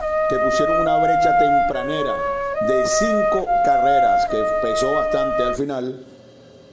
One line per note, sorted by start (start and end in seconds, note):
0.00 0.85 D#5
0.85 1.71 F5
1.72 2.54 C#5
2.54 3.40 D#5
3.45 4.27 F5
4.27 5.56 D#5